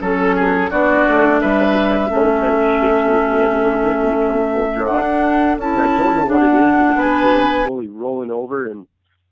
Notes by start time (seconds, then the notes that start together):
0.00 F#3 C#4 A4
0.35 G#4
0.70 B3 D4 F#4 D5
1.07 A3
1.41 G3 B4 E5
2.09 A3 C#4 A4
4.85 D4 F#5
5.57 C#4 E4 A5
6.25 D4 F#5
6.95 B3 B4 G#5